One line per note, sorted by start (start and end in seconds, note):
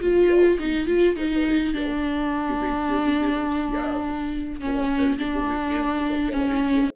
0.00 0.58 F4
0.58 0.87 D#4
0.87 1.15 F4
1.15 1.73 D#4
1.74 4.59 D4
4.59 5.17 C#4
5.18 6.32 D4
6.32 6.90 C#4